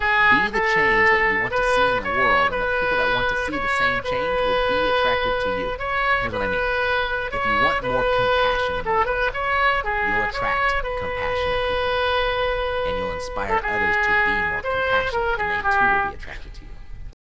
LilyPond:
\new Staff \with { instrumentName = "oboe" } { \time 4/4 \tempo 4 = 119 gis'4 a'2 b'4 | cis''4 b'2 cis''4 | b'2.~ b'8 cis''8~ | cis''8 b'2 cis''4 b'8~ |
b'4. a'8 b'8 cis''4 gis'8~ | gis'8 cis''4 b'2~ b'8~ | b'2~ b'8. a'16 gis'4~ | gis'4 c''4 ais'8 gis'8 g'4 | }